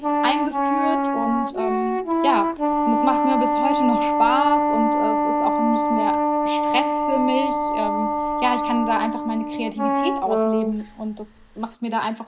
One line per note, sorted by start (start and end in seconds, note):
0.00 0.49 D4
0.49 1.51 C#4
1.52 2.03 F#4
2.03 2.54 E4
2.54 9.72 D4
9.73 10.23 C#4
10.23 10.74 A3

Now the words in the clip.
eingeführt und ähm, ja, und es macht mir bis heute noch Spaß und äh, es ist auch nicht mehr Stress für mich. Ähm, ja, ich kann da einfach meine Kreativität ausleben und das macht mir da einfach